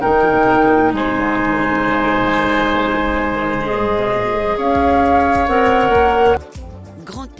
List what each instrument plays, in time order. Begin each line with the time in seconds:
0.00 bassoon D#3, clarinet D#4, oboe A#4, flute G5
0.92 bassoon G#3, oboe C5, flute G#5
3.65 clarinet G#4, flute D#5
4.57 bassoon C#4, oboe C#5, flute F5
5.47 bassoon C4, clarinet A#4, flute F#5
5.89 bassoon A#3